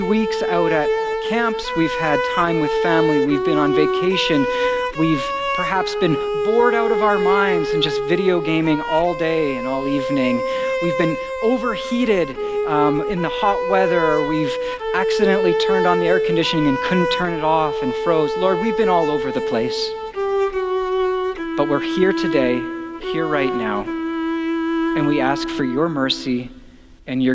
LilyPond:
\new Staff \with { instrumentName = "violin" } { \time 4/4 \tempo 4 = 73 a'2 b'4 a'4 | fis'4 b'4 cis''4 gis'4~ | gis'2~ gis'8 ais'8 c''4~ | c''2. gis'4 |
b'2 a'2 | b'4 a'2.~ | a'8 g'8 fis'4 e'2 | fis'4 e'2. | }